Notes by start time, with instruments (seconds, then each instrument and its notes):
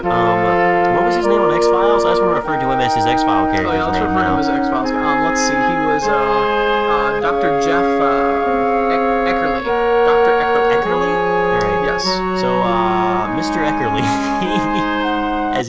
0.00 bassoon F3, clarinet F4, oboe A4, flute F5
1.22 bassoon A#3, oboe A#4, flute D5
2.42 clarinet D#4, bassoon D#4, flute G5
3.65 flute F#5
4.22 bassoon C#4
4.79 bassoon C4, oboe G#4, flute G#5
6.00 bassoon G#3, clarinet G#4, oboe C5
7.20 bassoon C#4, oboe C#5, flute F5
8.43 bassoon C4
9.63 bassoon A#3, clarinet A#4, flute F#5
10.82 bassoon F3, clarinet G#4, flute G#5
12.02 bassoon F#3, clarinet F#4, flute A#5
12.62 clarinet F4
13.22 bassoon G#3, clarinet D#4, flute G#5
13.84 clarinet C#4
14.40 clarinet D#4, oboe C5
15.02 flute F#5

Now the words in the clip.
um, what was his name on X Files? I just want to refer to him as his X File character's Oh yeah, let's refer to him as X Files. Um, let's see. He was uh, uh, Dr. Jeff um, Eck- Eckerle. Dr. Eckerle. Eckerle. All right. Yes. So, uh, Mr. Eckerle, as